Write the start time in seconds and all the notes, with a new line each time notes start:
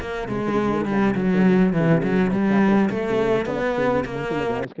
0.00 A#3
0.28 G#3
0.85 G3
1.15 F#3
1.73 E3
2.03 F#3
2.31 G3
2.89 A3
3.45 B3
4.05 A#3